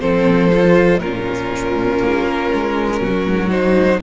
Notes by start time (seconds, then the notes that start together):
0.00 F3 C4 A4 C5
0.51 F4
0.99 A#2 C#4 F4 A#4
2.00 A#3
2.54 G#3
2.99 F#3 F#4
3.50 D#4 C5